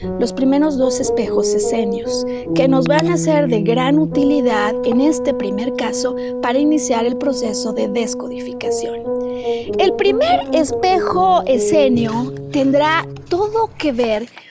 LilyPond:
\new Staff \with { instrumentName = "tuba" } { \time 4/4 \tempo 4 = 146 fis2 b8 ais8 gis4 | ais4 b4 e2~ | e2 b2~ | b1~ |
b1~ | b4 ais4 b4 ais8 gis8 | ais8 c'8 cis'8 c'8 ais8 gis8 fis4 | gis4 cis2. | }